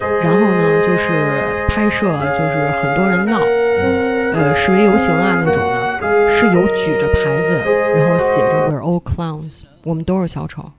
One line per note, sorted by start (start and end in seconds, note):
0.00 2.18 G#3
0.00 3.26 G#4
0.00 2.17 C5
0.00 2.15 D#5
2.17 3.24 C#4
2.17 7.62 C#5
2.17 3.26 F5
3.24 3.79 A#3
3.24 4.34 A#4
3.24 4.35 F#5
3.81 4.35 C4
4.34 4.91 C#4
4.34 5.43 G#4
4.34 5.45 F5
4.91 5.44 C4
5.44 5.98 A#3
5.44 5.99 F#4
5.44 6.00 F#5
6.00 6.55 G#3
6.00 6.53 G#4
6.00 6.55 F5
6.53 7.64 F#3
6.53 7.62 A#4
6.53 8.71 D#5
7.63 8.71 G#3
7.63 8.18 G#4
7.63 8.71 C5
8.18 8.71 F#4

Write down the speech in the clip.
然后呢，就是拍摄，就是很多人闹，嗯。呃，示威游行啊那种的，是有举着牌子，然后写着 “We're all clowns”，我们都是小丑。